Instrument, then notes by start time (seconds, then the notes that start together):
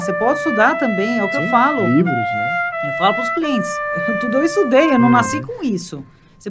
trumpet
0.00 D5
0.66 E5
2.05 F5
2.71 E5
3.42 D5
4.76 C5